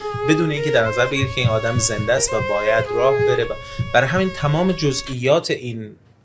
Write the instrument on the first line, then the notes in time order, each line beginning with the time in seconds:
viola
0.00 G#4
0.56 A#4
0.84 C5
1.14 C#5
2.16 A#4
2.27 C5
2.84 G#4
3.41 C#5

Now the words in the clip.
بدون اینکه در نظر بگیرید که این آدم زنده است و باید راه بره برای همین تمام جزئیات این